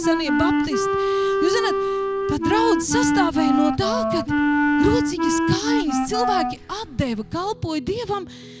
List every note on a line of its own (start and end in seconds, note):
0.00 0.23 E4
0.23 0.69 D4
0.69 2.38 G4
2.38 2.84 E4
2.87 3.31 D4
3.31 3.77 C4
3.79 4.24 A3
4.26 5.14 D4
5.14 5.60 E4
5.60 5.83 D4
5.84 6.07 C4
6.09 6.55 B3